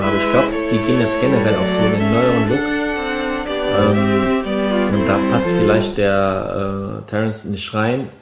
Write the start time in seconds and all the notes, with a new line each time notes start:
0.00 G#3 E4 B4 E5
0.51 A3 A4 C#5
1.23 G3
1.46 F#3 A3 D5
1.98 A3 C#4 E5
2.46 D4 F#5
2.96 C4
3.45 B3 G4 D5
3.93 C4 E5
4.44 G3 B3 D5
4.70 F4
4.90 A3 C4 E4 C5
5.18 G3
5.43 F3 F4 A4
5.66 G3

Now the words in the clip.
habe. Ich glaube, die gehen jetzt generell auf so den neueren Look. Ähm, und da passt vielleicht der äh, Terence nicht rein.